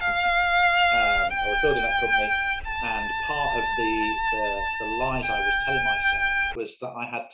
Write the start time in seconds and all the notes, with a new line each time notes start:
0.00 F5
1.30 G5
2.64 A5
5.21 G5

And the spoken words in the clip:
company. Um, I was building that company and part of the, the, the lies I was telling myself was that I had